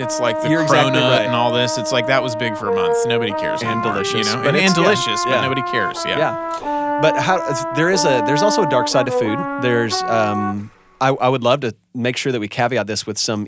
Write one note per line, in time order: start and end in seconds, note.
0.00 2.64 D#4
2.64 3.28 A#3
3.28 3.61 D#4
3.64 3.95 F4
3.95 4.61 G4
4.65 5.95 F4
5.95 6.61 E4
6.64 7.26 D4
7.26 7.92 E4
7.94 8.91 D4
8.91 9.07 C#4
9.07 9.23 B3
9.26 9.90 C#4
9.90 10.56 F#4